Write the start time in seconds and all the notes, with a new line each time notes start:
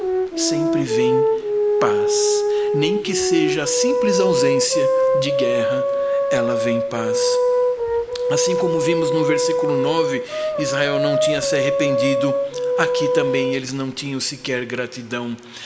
0.00 F#4
0.31 E4
0.86 A4
1.40 G#4
3.04 F#4
3.61 B4
4.69 C5
5.24 C#5
6.94 B4
7.77 A#4
8.07 B4
10.28 D#5
10.56 C#5
10.84 D#5
11.39 C#5
12.51 B4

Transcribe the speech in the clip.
sempre vem paz. Nem que seja a simples ausência de guerra, ela vem paz. Assim como vimos no versículo 9, Israel não tinha se arrependido aqui também eles não tinham sequer gratidão.